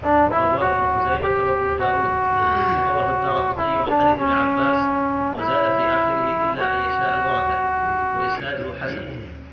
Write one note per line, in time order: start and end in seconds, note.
0.03 0.31 D4
0.31 0.60 E4
0.60 1.20 F#4
1.22 1.79 G4
1.79 3.56 F#4
3.56 3.86 E4
3.89 4.17 D4
4.17 5.37 C#4
5.38 6.58 E4
6.59 8.39 F#4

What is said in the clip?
وقواه ابن خزيمة وابن الجارود ورواه الدار قطني من حديث ابن عباس وزاد في آخره إلا أن يشاء الورثة وإسناده حسن.